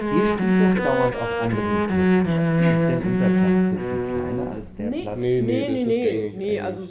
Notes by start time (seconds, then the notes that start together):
0.00 G#3
0.38 F#3
0.78 B3
1.12 A#3
1.52 G#3
1.89 F#3
2.25 E3
3.03 F#3
3.76 B2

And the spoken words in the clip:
Ihr spielt doch dauernd auf anderen Plätzen. Ist denn unser Platz so viel kleiner als der nee, Platz? Nee, Nee, nee, nee, nee, also eigentlich.